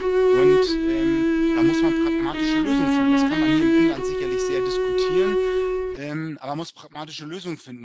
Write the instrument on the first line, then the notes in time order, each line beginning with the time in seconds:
viola
0.00 F#4
0.66 E4
2.33 D#4
2.64 C#4
3.30 D#4
3.59 E4
3.97 F#4